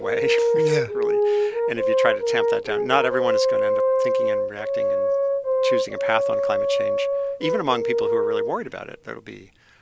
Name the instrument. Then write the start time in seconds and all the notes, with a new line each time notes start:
horn
0.00 A#4
0.88 G#4
1.52 A#4
1.76 C5
2.19 A#4
2.65 G#4
2.88 A#4
3.09 C5
4.56 C#5
5.43 C5
5.88 C#5
7.40 B4
7.67 A#4